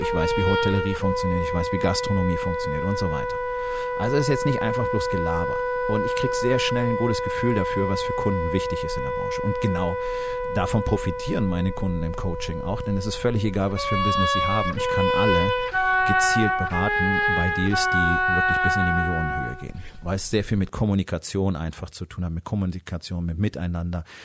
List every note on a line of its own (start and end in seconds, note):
0.00 0.98 A#4
1.00 13.74 B4
13.74 14.73 C#5
14.76 15.72 B4
15.72 16.70 F#4
16.72 17.70 G#4
17.70 19.67 F#4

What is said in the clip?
Ich weiß, wie Hotellerie funktioniert, ich weiß, wie Gastronomie funktioniert und so weiter. Also es ist jetzt nicht einfach bloß Gelaber. Und ich krieg sehr schnell ein gutes Gefühl dafür, was für Kunden wichtig ist in der Branche. Und genau davon profitieren meine Kunden im Coaching auch, denn es ist völlig egal, was für ein Business sie haben. Ich kann alle gezielt beraten bei Deals, die wirklich bis in die Millionenhöhe gehen. Weil es sehr viel mit Kommunikation einfach zu tun hat, mit Kommunikation, mit Miteinander.